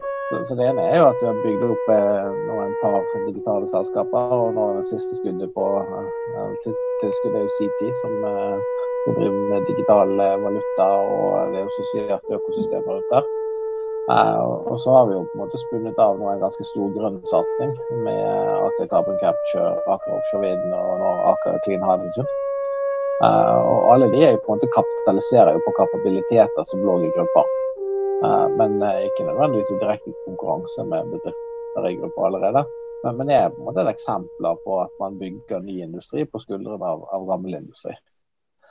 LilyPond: \new Staff \with { instrumentName = "horn" } { \time 4/4 \tempo 4 = 54 cis''8 b'4. ais'4 fis'4~ | fis'4 ais'4 b'2~ | b'2. a'4~ | a'4 ais'2~ ais'8 a'8 |
ais'4 d''4 dis''2 | cis''4 c''4 ais'2 | c''4 g'4 c''4 ais'4~ | ais'1 | }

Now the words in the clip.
så, så, Det ene er jo at vi har bygd opp uh, nå en par digitale selskaper. og nå det siste skuddet på eh, tilskuddet er jo CT, som eh, driver med digital eh, valuta og det assosierte økosystemet rundt der. Eh, og så har vi jo på en måte spunnet av nå en ganske stor grønn satsing med Aker Carbon Capture, Aker Offshore Wind og nå Aker Clean Hydrogen. Eh, og alle de er jo på en måte kapitaliserer jo på kapabiliteter som lå i gruppa. Eh, men ikke nødvendigvis i direkte konkurranse med bedrifter i gruppa allerede. Men, men det er på en måte et eksempler på at man bygger ny industri på skuldrene av, av gammel industri.